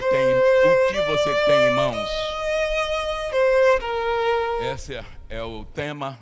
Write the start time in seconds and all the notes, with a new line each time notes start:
0.00 C5
0.94 D5
1.92 D#5
3.32 C5
3.80 A#4